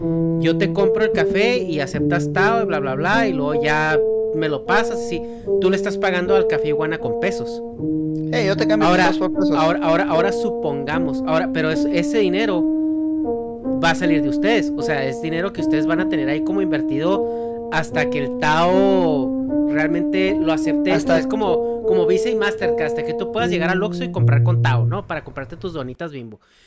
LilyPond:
\new Staff \with { instrumentName = "tuba" } { \time 4/4 \tempo 4 = 77 e4 a8 g8 fis8 d8 g4 | c'8 ais8 a4 ais4 g4 | a4 ais4 dis4 dis'4 | d'4 ais4 c'4 d'4 |
dis'4 ais8 c'8 d'4 ais4 | dis'2 ais4 b4 | c'4 d'4 dis'8 d'8 c'8 ais8 | a4 ais4 f4 ais,4 | }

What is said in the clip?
yo te compro el café y aceptas Tao y bla, bla, bla, y luego ya me lo pasas. Sí, tú le estás pagando al café iguana con pesos. Hey, yo te cambio ahora, por pesos. Ahora, ahora, ahora supongamos, ahora, pero ese dinero va a salir de ustedes. O sea, es dinero que ustedes van a tener ahí como invertido hasta que el Tao realmente lo acepte. Hasta... Es como, como Visa y Mastercard, hasta que tú puedas llegar al Oxxo y comprar con Tao, ¿no? Para comprarte tus donitas bimbo.